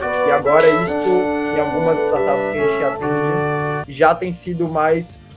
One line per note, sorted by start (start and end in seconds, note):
0.00 0.43 B3
0.00 0.43 F#4
0.00 0.41 B4
0.00 0.43 D5
0.41 0.85 C#4
0.41 0.88 E4
0.41 1.69 A4
0.41 0.87 E5
0.86 1.50 D4
0.86 2.56 D4
0.86 2.14 F#5
1.53 1.70 C#4
1.70 1.91 B3
1.70 2.58 B4
1.94 2.14 A3
2.14 2.56 G3
2.14 3.00 E5
2.56 3.00 A3
2.56 2.98 C#4
2.56 3.84 A4
3.00 3.84 D3
3.00 3.84 F#4
3.00 3.84 D5